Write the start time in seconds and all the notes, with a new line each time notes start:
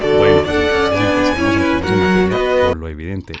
0.00 D3 F#4 A4 D5
0.43 D4 D5 F#5
0.49 A4
0.71 C#4
0.90 B3 D4 G#5
1.36 C#4 E4 C#5
1.60 B4
1.81 F#3 F#4 A#4 F#5
2.30 B3 B4 D#5